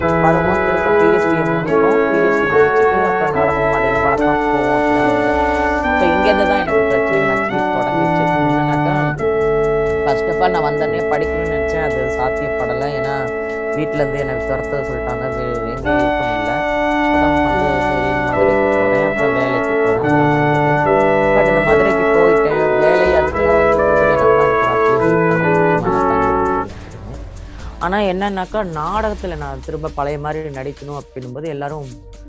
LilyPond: <<
  \new Staff \with { instrumentName = "trumpet" } { \time 4/4 \tempo 4 = 72 b'2 cis''2 | e''4 fis''2 g''4 | e''4 fis''2 e''4~ | e''1~ |
e''2. fis''4~ | fis''2 e''2 | fis''4 e''2 b'4 | e''8 d''8 cis''4 b'4 a'4 | }
  \new Staff \with { instrumentName = "horn" } { \time 4/4 gis'2 e'4 a'4~ | a'2. b'4 | a'1~ | a'1~ |
a'1~ | a'2 b'4 a'4~ | a'4 b'4 a'4 fis'4 | b'4. a'4 gis'8 fis'4 | }
  \new Staff \with { instrumentName = "trombone" } { \time 4/4 e'2 cis'4 fis'4 | e'4 d'2. | cis'4 d'2 cis'4~ | cis'1~ |
cis'2. d'4~ | d'2. cis'4 | d'2 cis'4 dis'4 | e'2~ e'8 d'8 cis'4 | }
  \new Staff \with { instrumentName = "tuba" } { \time 4/4 e8 fis8 gis8 e8 a8 gis8 a8 fis8 | cis'4 d'4 cis'4 b4 | a8 g8 fis8 e8 d4 a4~ | a1~ |
a2. d'4~ | d'4 fis4 g4 a4 | d4 g4 a2 | gis4 a4 e4 fis4 | }
>>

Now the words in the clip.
வருவோம். திரும்ப பிஹெச்டியை முடிப்போம். பிஹெச்டி முடிச்சுட்டு அப்புறம் நாடகம் அது எதுவும் வழக்கமாக போவோம். அப்படி தான் வந்தேன். ஸோ இங்கேருந்து தான் எனக்கு பிரச்சனைகள் ஆக்சுவலி தொடங்குச்சு. என்னன்னாக்கா ஃபர்ஸ்ட் ஆஃப் ஆல் நான் வந்தோடனே படிக்கணும்னு நினச்சேன். அது சாத்தியப்படலை. ஏன்னா வீட்டிலேருந்து என்னை துரத்த சொல்லிட்டாங்க. எங்கேயும் இருக்க முடியல. அப்போ வந்து சரி மதுரைக்கு போகிறேன் அப்புறம் வேலைக்கு போகிறேன் அதெல்லாம் நடந்தது. பட் இந்த மதுரைக்கு போயிட்டேன். வேலை அதுக்கெல்லாம் வந்து பூபதி அண்ணங்க தான் எனக்கு ஆக்சுவலி ஹெல்ப் பண்ணார். முக்கியமாக நான் தங்குறதுக்கு எல்லாத்துக்குமே. ஆனால் என்னன்னாக்கா நாடகத்தில் நான் திரும்ப பழைய மாதிரி நடிக்கணும் அப்படின்னும்போது எல்லாரும்